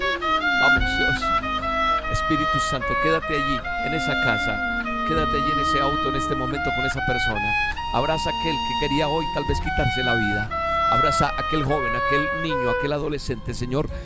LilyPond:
\new Staff \with { instrumentName = "oboe" } { \time 4/4 \tempo 4 = 149 cis''8 dis''8 f''4 fis''4 e''8 dis''8 | e''4 dis''2 cis''4 | dis''4 f''2. | dis''1~ |
dis''16 f''4 fis''4 gis''4 ais''8.~ | ais''1 | fis''2 e''2 | dis''4 cis''2 b'4 | }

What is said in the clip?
Vamos, Dios. Espíritu Santo, quédate allí, en esa casa. Quédate allí en ese auto en este momento con esa persona. Abraza a aquel que quería hoy tal vez quitarse la vida. Abraza a aquel joven, aquel niño, aquel adolescente, Señor,